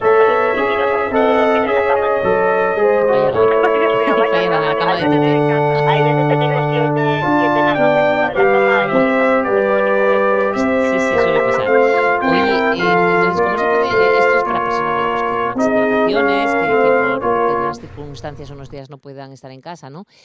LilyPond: <<
  \new Staff \with { instrumentName = "trumpet" } { \time 4/4 \tempo 4 = 108 e''2 fis''4 e''8 dis''8~ | dis''2 cis''2~ | cis''4 fis''2.~ | fis''8 a''4. g''4 f''4 |
e''4 d''2 e''4~ | e''4 f''4 g''4 f''4 | d''8 dis''8 f''4 cis''2 | dis''4 f''2 cis''4 | }
  \new Staff \with { instrumentName = "horn" } { \time 4/4 cis''2 dis''4 cis''4~ | cis''4 c''4 cis''2~ | cis''4 a'2.~ | a'4 d''2 b'4 |
c''4 b'2 c''4~ | c''2 ais'4 a'4 | ais'4 c''4 ais'2 | gis'4. ais'8 c''4 ais'4 | }
  \new Staff \with { instrumentName = "trombone" } { \time 4/4 a'4 gis'4 a'4 gis'4 | a'4 gis'8 fis'8 e'2~ | e'4 d'2.~ | d'4 f'4 d'4 g'4~ |
g'1~ | g'4 c'8 f'4 e'8 f'4~ | f'1 | dis'4 cis'4 c'4 f'4 | }
  \new Staff \with { instrumentName = "tuba" } { \time 4/4 a8 b8 cis'4 c'4 cis'4 | fis4 gis4 a2~ | a4 d2.~ | d4 d'4 b4 g4 |
c'4 g2 c'4 | ais4 a4 c'4 f4 | ais4 a4 ais2 | c'4 cis'4 a4 ais4 | }
>>